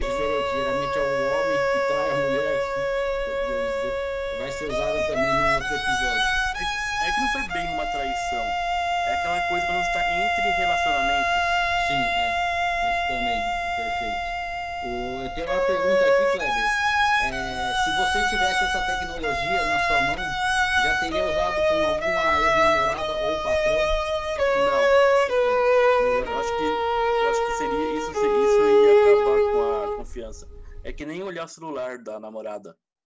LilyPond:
\new Staff \with { instrumentName = "violin" } { \time 4/4 \tempo 4 = 64 cis''1~ | cis''4 dis''8 e''8 fis''4 gis''4 | f''1~ | f''1~ |
f''8 cis''4 gis''4 fis''4.~ | fis''8 f''4 fis''4 dis''4 e''8~ | e''8 dis''4. cis''4 b'4 | ais'2 gis'2 | }